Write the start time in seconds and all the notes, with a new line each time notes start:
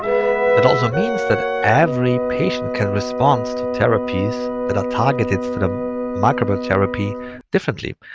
0.00 G#3 B3 E5
0.06 B4
0.89 A#3 F#4 C#5 F#5
1.80 B3 B4 D#5